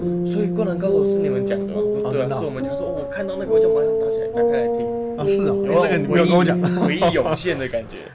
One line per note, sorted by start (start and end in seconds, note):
0.00 0.85 F3
0.85 1.72 G3
1.72 2.58 G#3
2.58 3.45 C#4
3.46 4.32 A3
4.32 5.19 A#3
5.21 6.08 G3
6.08 6.94 F3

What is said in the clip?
所以《灌篮高手》是你们讲的吗？我说对是我们讲。他说、哦我看到那个我就马上打起来，打开来听，啊，是哦、有这个你没有跟我讲。回忆涌现的感觉。